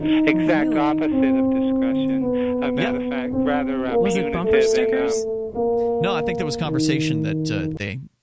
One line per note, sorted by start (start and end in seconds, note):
0.00 1.11 D#4
1.11 2.20 C4
2.20 3.31 B3
3.32 3.87 C4
3.90 4.42 A#3
4.42 5.53 A3
5.55 6.64 A#3
6.64 7.75 D#3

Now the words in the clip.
Exact Really? opposite of discretion. A matter of fact, rather uh, Was it punitive bumper and um, stickers? No, I think there was conversation that uh, they